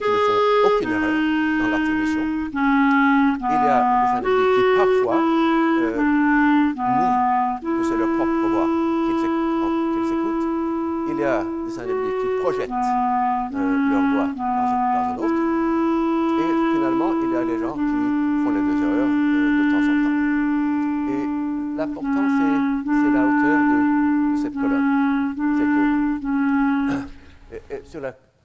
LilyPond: \new Staff \with { instrumentName = "clarinet" } { \time 4/4 \tempo 4 = 71 gis'4 dis'2 cis'4 | b4 fis'4 e'4 d'4 | b4 e'2.~ | e'2 fis'4 b4 |
cis'4 b4 e'2~ | e'4 d'2.~ | d'2 cis'4 d'4~ | d'4 cis'4 d'4 cis'4 | }